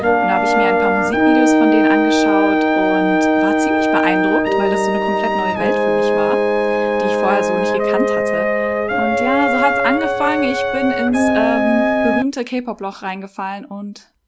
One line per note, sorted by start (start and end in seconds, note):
0.00 1.11 A#3
0.00 1.14 D4
0.00 5.57 A#4
0.00 1.11 F5
1.11 4.45 D#4
1.11 7.78 D#4
1.11 4.44 G5
4.44 5.56 G3
4.44 5.55 A#5
5.55 8.90 G#3
5.55 8.90 C5
5.55 7.77 G#5
7.78 12.22 G#4
7.78 8.88 D#5
8.88 11.12 C#4
8.88 11.12 C#5
8.88 9.98 F5
9.98 11.09 F#5
11.12 12.22 C4
11.12 12.22 D#5
11.12 12.22 G#5